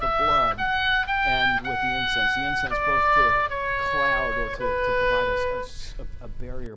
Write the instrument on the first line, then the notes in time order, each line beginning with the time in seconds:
oboe
0.00 E5
0.57 F#5
1.06 G5
1.64 F#5
2.70 D5
3.49 C#5
4.59 B4